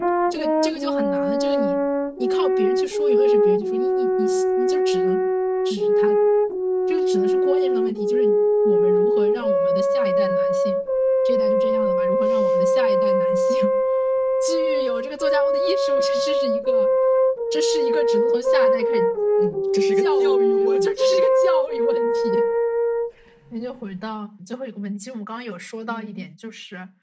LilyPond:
\new Staff \with { instrumentName = "horn" } { \time 4/4 \tempo 4 = 83 f'8 dis'8 cis'2 fis'4 | gis'4 fis'2. | gis'4 fis'2 gis'4~ | gis'4 cis''2 c''4~ |
c''1~ | c''4 cis''2 c''4 | ais'4. c''8 ais'8 gis'8 g'4~ | g'4 c''4 ais'2 | }